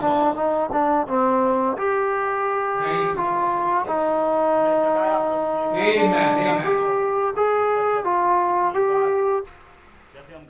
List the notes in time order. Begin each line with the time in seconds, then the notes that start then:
0.00 D4
0.35 D#4
0.72 D4
1.07 C4
1.77 G4
3.16 F4
3.87 D#4
5.95 D4
6.64 G4
7.36 G#4
8.04 F4
8.74 G4